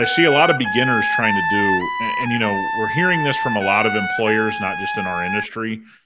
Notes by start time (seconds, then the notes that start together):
0.00 F#5
0.63 G#5
1.22 A5
1.80 B5
2.25 G#5
2.41 A5
3.60 F#5
4.25 G#5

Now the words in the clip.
i see a lot of beginners trying to do and, and you know we're hearing this from a lot of employers not just in our industry